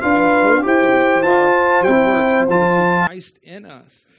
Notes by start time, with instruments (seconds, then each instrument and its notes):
0.00 tuba D4, trombone F4, horn B4, trumpet F5
0.62 tuba E4, trombone G4, horn C5, trumpet G5
1.22 tuba F4, trombone F4, trumpet A5
1.83 tuba C4, trombone E4, trumpet G5
2.49 tuba F3, trombone F4, trumpet A5